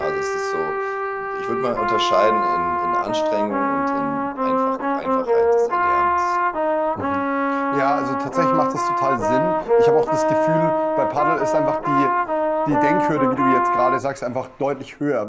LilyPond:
\new Staff \with { instrumentName = "trombone" } { \time 4/4 \tempo 4 = 137 g'1 | f'2. dis'4 | cis'2 c'4 cis'8 c'8 | ais4 f'2 dis'4 |
cis'2. c'4 | f'4 dis'4 ais4 dis'4~ | dis'4. f'8 dis'4 f'4 | dis'4 d'4 c'8 f'4. | }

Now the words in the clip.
also es ist so, ich würde mal unterscheiden in, in Anstrengung und in Einfach, Einfachheit des Erlernens. Mhm. Ja, also tatsächlich macht das total Sinn. Ich habe auch das Gefühl, bei Paddle ist einfach die, die Denkhürde, wie du jetzt gerade sagst, einfach deutlich höher,